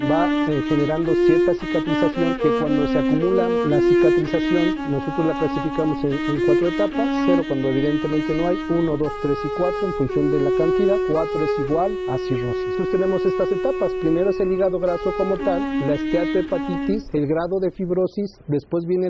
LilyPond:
\new Staff \with { instrumentName = "viola" } { \time 4/4 \tempo 4 = 113 d'4 dis'4 f'4 dis'8 d'8 | c'8 ais8 c'4 ais4 f'4 | dis'4 cis'2~ cis'8 dis'8 | f'8 dis'8 cis'4 dis'2~ |
dis'4 gis'2 fis'4~ | fis'4 gis'4 fis'2~ | fis'1 | gis'4 cis'4 dis'4 cis'4 | }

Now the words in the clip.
Va eh, generando cierta cicatrización que cuando se acumula la cicatrización, nosotros la clasificamos en, en cuatro etapas. Cero cuando evidentemente no hay. Uno, dos, tres y cuatro en función de la cantidad. Cuatro es igual a cirrosis. Entonces tenemos estas etapas. Primero es el hígado graso como tal, la esteatohepatitis, el grado de fibrosis, después viene